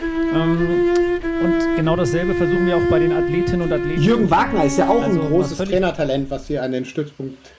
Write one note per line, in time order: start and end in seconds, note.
0.00 0.57 E4
0.57 1.19 F4
1.22 1.84 E4
1.84 4.32 F4
4.35 5.58 C#4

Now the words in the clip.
Ähm, und genau dasselbe versuchen wir auch bei den Athletinnen und Athleten. Jürgen Wagner ist ja auch also, ein großes Trainertalent, was ihr an den Stützpunkt